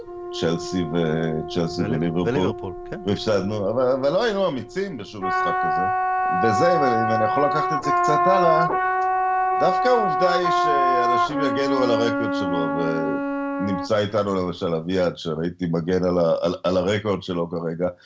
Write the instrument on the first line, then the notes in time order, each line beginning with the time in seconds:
trombone
0.00 F4
5.21 F#4
7.83 F4
8.71 F#4
10.42 F4
11.30 C#4